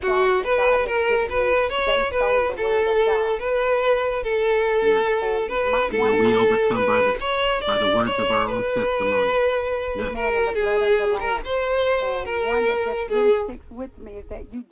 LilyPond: \new Staff \with { instrumentName = "violin" } { \time 4/4 \tempo 4 = 142 fis'4 b'4 ais'4 b'4 | cis''4 b'4 a'2 | b'2 a'2~ | a'4 b'4 a'2 |
b'4 cis''4 d''4 cis''4 | b'1 | ais'4 gis'4. ais'8 c''4~ | c''4 ais'2 gis'4 | }